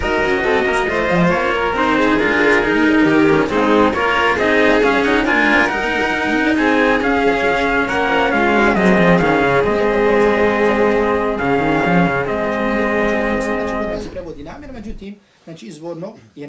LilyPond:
<<
  \new Staff \with { instrumentName = "trumpet" } { \time 4/4 \tempo 4 = 137 dis''2. cis''4 | c''4 ais'2. | gis'4 cis''4 dis''4 f''8 fis''8 | gis''4 fis''2 gis''4 |
f''2 fis''4 f''4 | dis''4 f''4 dis''2~ | dis''2 f''2 | dis''1 | }
  \new Staff \with { instrumentName = "violin" } { \time 4/4 ais'4 a'8 ais'8 c''4. ais'8~ | ais'8 gis'2~ gis'8 g'4 | dis'4 ais'4 gis'2 | ais'2. gis'4~ |
gis'2 ais'4 f'8 fis'8 | gis'1~ | gis'1~ | gis'1 | }
  \new Staff \with { instrumentName = "cello" } { \time 4/4 fis'2 f'2 | dis'4 f'4 dis'4. cis'8 | c'4 f'4 dis'4 cis'8 dis'8 | f'4 dis'2. |
cis'1 | c'4 cis'4 c'2~ | c'2 cis'2 | c'1 | }
  \new Staff \with { instrumentName = "cello" } { \time 4/4 dis'8 cis'8 c'8 ais8 a8 f8 ais4 | c'4 d'4 dis'4 dis4 | gis4 ais4 c'4 cis'4 | d'4 dis'2 c'4 |
cis'2 ais4 gis4 | fis8 f8 dis8 cis8 gis2~ | gis2 cis8 dis8 f8 cis8 | gis1 | }
>>